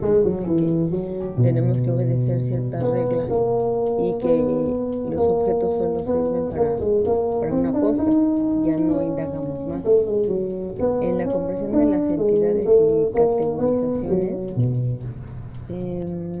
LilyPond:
\new Staff \with { instrumentName = "tuba" } { \time 4/4 \tempo 4 = 128 gis8 fis8 e4 fis4 b,4~ | b,2 b4 ais4~ | ais4 b2 ais4~ | ais4 b4 ais8 gis8 ais4 |
c'8 d'8 dis'2 cis'4~ | cis'4 a8 gis8 fis4 b4 | cis'4 d'4 gis4 a4 | ais4 b4 fis4 b,4 | }